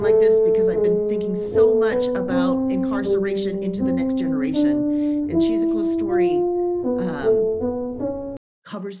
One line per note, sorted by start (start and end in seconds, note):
0.00 0.73 A3
0.73 1.49 G#3
1.53 1.90 A3
1.90 2.28 B3
2.29 3.04 C4
3.04 3.79 G3
3.79 4.53 C4
4.53 5.29 D4
5.32 6.08 E4
6.08 6.84 F4
6.84 7.22 B3
7.22 7.60 A3
7.60 7.98 B3
7.99 8.37 C#4